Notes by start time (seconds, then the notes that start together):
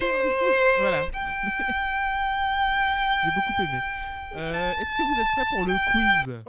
0.00 C5
1.13 G5
4.53 A5
5.68 G5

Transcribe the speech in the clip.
cuivres, du coup? Voilà. J'ai beaucoup aimé. Euh, Est-ce que vous êtes prêts pour le quiz